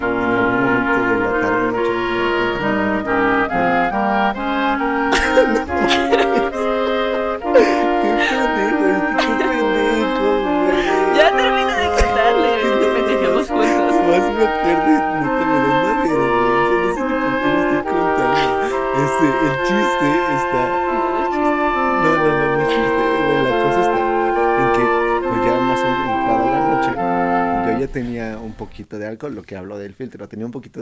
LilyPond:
<<
  \new Staff \with { instrumentName = "flute" } { \time 4/4 \tempo 4 = 69 ais'4. c''8 cis''4 dis''4 | f''8 g''8 gis''8 g''4 f''4 dis''8~ | dis''8 f''4 g''2 gis''8~ | gis''8 g''4 f''4 dis''4 f''8~ |
f''8 g''4 a''4 ais''4 gis''8~ | gis''8 g''4 ais''4 a''4.~ | a''4. g''4. f''8 g''8~ | g''8 a''16 ais''16 a''4 g''4 f''4 | }
  \new Staff \with { instrumentName = "oboe" } { \time 4/4 f'2 ais'4. g'8 | gis'8 ais'8 c''8 ais'4 gis'8 ais'8 c''8~ | c''8 ais'2 c''4.~ | c''8 ais'8 dis''8 c''2 ais'8~ |
ais'4. c''4 d''4 c''8~ | c''8 ais'4 c''2~ c''8~ | c''8 d''4. c''2 | d''4 c''4. ais'8 a'4 | }
  \new Staff \with { instrumentName = "clarinet" } { \time 4/4 cis'4. dis'8 f'4 dis'8 cis'8 | c'8 ais8 cis'4 dis'8 f'8 g'8 gis'8~ | gis'8 f'4 dis'2~ dis'8 | f'8 g'4 gis'4 g'4 f'8~ |
f'8 dis'2 f'4 dis'8 | f'8 g'2 f'4.~ | f'2 e'4 f'4~ | f'2 e'4 c'4 | }
  \new Staff \with { instrumentName = "bassoon" } { \time 4/4 ais,4 ais4. gis8 g8 dis8 | f8 g8 gis8 ais8 c'8 cis'4 c'8~ | c'8 d'4 dis'8 d'8 c'8 ais8 c'8 | d'8 dis'8 c'8 gis8 ais8 c'4 d'8~ |
d'8 dis'4 c'4 ais4 c'8 | d'8 dis'4 e'4 f'4. | e'8 d'8 c'8 ais4. a4 | ais4 c'4 c4 f4 | }
>>